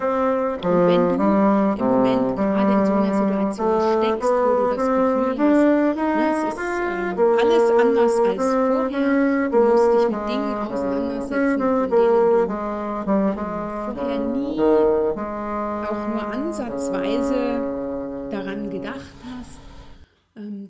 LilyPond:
\new Staff \with { instrumentName = "bassoon" } { \time 4/4 \tempo 4 = 101 c'4 f4 g4 c4 | g2 a4 b4 | c'4 d'4 dis'4 f'4 | ais2 c'4 cis'4 |
ais4 gis4 cis4 cis'8 c'8 | ais4 gis4 g8 gis4 cis8~ | cis8 dis4 gis2~ gis8 | cis1 | }